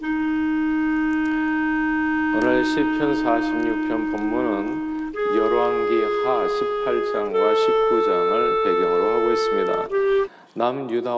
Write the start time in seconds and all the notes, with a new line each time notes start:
0.00 D#4
5.14 G#4
7.31 A4
9.89 G4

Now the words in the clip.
오늘 시편 46편 본문은 열왕기 하 18장과 19장을 배경으로 하고 있습니다. 남유다